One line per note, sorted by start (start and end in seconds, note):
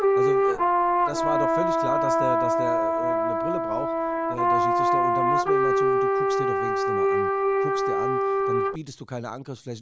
0.00 0.55 G4
0.59 1.13 F4
1.13 4.37 E4
4.37 5.45 F4
5.45 8.73 G4